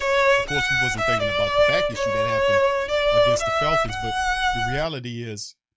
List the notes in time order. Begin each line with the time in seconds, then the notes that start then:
0.00 C#5
0.48 F#5
0.98 E5
1.19 D5
1.95 C#5
2.88 D5
3.39 E5
3.88 F#5